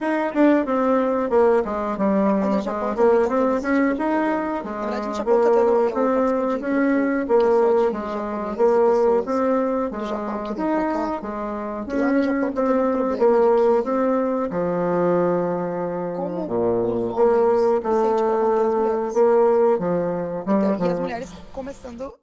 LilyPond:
\new Staff \with { instrumentName = "bassoon" } { \time 4/4 \tempo 4 = 91 dis'8 d'8 c'4 ais8 gis8 g4 | gis8 ais8 c'8 cis'8 dis'4 gis4 | ais4 c'4 cis'4 ais4 | gis4 ais4 c'4 gis4 |
dis'4 gis4 cis'4 c'4 | ais4 c'4 f2~ | f4 ais,4 ais4 a4~ | a4 ais4 f4 g8 f8 | }